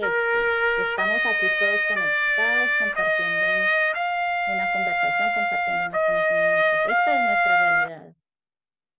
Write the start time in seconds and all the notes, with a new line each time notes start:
0.02 A#4
0.97 D#5
1.95 D5
2.95 D#5
3.94 F5
5.92 D#5
6.88 F5